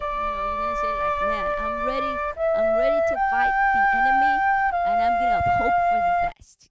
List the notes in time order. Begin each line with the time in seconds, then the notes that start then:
0.00 D5
2.35 E5
3.14 G5
4.72 F5